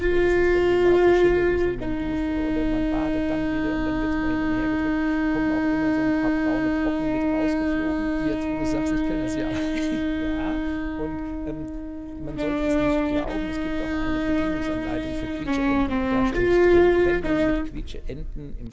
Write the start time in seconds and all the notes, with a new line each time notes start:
0.00 F4
1.80 D#4
12.36 D4
13.28 D#4
15.45 C#4
15.89 C4
16.34 F4
17.22 D#4